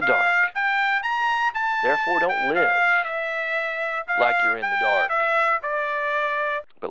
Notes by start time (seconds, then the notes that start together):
0.00 F5
0.54 G5
1.02 A#5
1.54 A5
2.28 G5
2.54 F5
3.04 E5
4.07 F5
4.61 G5
5.09 E5
5.62 D5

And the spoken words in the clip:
dark. Therefore, don't live like you're in the dark, but